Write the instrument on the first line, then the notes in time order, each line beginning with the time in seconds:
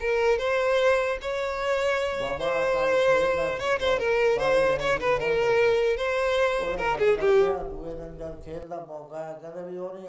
violin
0.00 A#4
0.38 C5
1.21 C#5
2.39 C5
3.59 C#5
3.79 C5
3.99 A#4
4.39 C5
4.79 C#5
4.99 B4
5.19 A#4
5.96 C5
6.78 A#4
6.99 G#4
7.20 G4